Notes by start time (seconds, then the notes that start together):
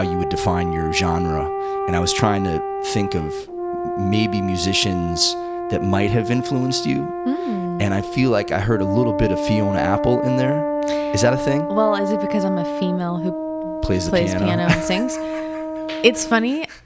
0.00 G4
3.47 F4
8.66 D4
13.06 D#4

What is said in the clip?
you would define your genre, and I was trying to think of maybe musicians that might have influenced you, and I feel like I heard a little bit of Fiona Apple in there. Is that a thing? Well, is it because I'm a female who Plays the plays piano. piano, and sings? It's funny.